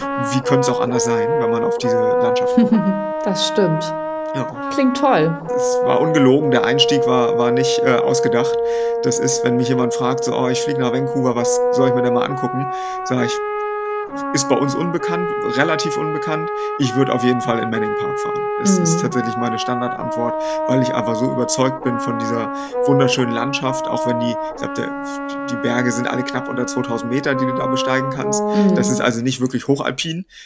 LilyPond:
\new Staff \with { instrumentName = "trombone" } { \time 4/4 \tempo 4 = 66 cis'8 b8 ais4 b4 dis'4~ | dis'4 cis'4 b4 ais4~ | ais1~ | ais8 b4 fis'4 gis'4 cis'8~ |
cis'8 gis'2 fis'4 gis'8~ | gis'4 fis'4 dis'2 | cis'4 b8 cis'8 dis'4 cis'4~ | cis'2 c'4 gis4 | }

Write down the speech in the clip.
Wie könnte es auch anders sein, wenn man auf diese Landschaft guckt? das stimmt. Ja. Klingt toll. Es war ungelogen, der Einstieg war, war nicht äh, ausgedacht. Das ist, wenn mich jemand fragt, so, oh, ich fliege nach Vancouver, was soll ich mir denn mal angucken? Sage ich, ist bei uns unbekannt, relativ unbekannt. Ich würde auf jeden Fall in Manning Park fahren. Das mhm. ist tatsächlich meine Standardantwort, weil ich einfach so überzeugt bin von dieser wunderschönen Landschaft, auch wenn die, ich glaube, die Berge sind alle knapp unter 2000 Meter, die du da besteigen kannst. Mhm. Das ist also nicht wirklich hochalpin,